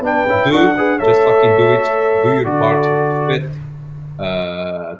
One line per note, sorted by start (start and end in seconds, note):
0.00 0.24 B3
0.00 0.27 D4
0.00 0.51 B4
0.00 0.53 G5
0.26 0.50 C#4
0.26 0.51 E4
0.51 0.99 D4
0.51 0.75 F#4
0.51 0.76 A4
0.51 0.98 F#5
0.76 1.00 G#4
0.76 0.97 B4
0.97 2.44 A3
0.97 2.44 A4
0.97 2.41 C#5
0.97 2.43 E5
2.44 3.40 D3
2.44 3.40 F#4
2.44 3.42 A4
2.44 3.40 D5